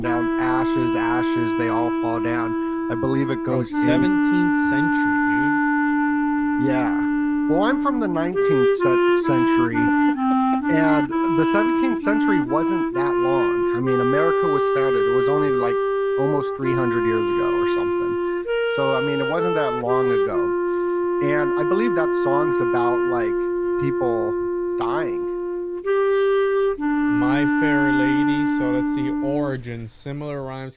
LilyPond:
\new Staff \with { instrumentName = "clarinet" } { \time 4/4 \tempo 4 = 65 e'1 | d'1~ | d'4 g'8 f'8 e'8 d'8 c'8 d'8 | e'4 d'8 e'8 f'4 g'4~ |
g'2 f'2 | ais'4 a'8 g'8 f'2~ | f'1 | g'4 d'2. | }